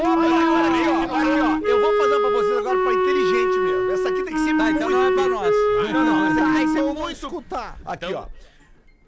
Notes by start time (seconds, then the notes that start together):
0.00 E4
1.09 D#4
1.61 G#4
2.65 F#4
4.28 D#4
4.82 F#4
5.40 G#4
5.87 D#4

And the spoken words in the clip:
Opa, Mas agora aqui, ó, aqui, ó. Eu vou fazer uma pra vocês agora pra inteligente mesmo. Essa aqui tem que ser Tá, muito então não é pra nós. Não, não, essa aqui Tá, tem que ser então muito... escutar. Aqui, Então- ó.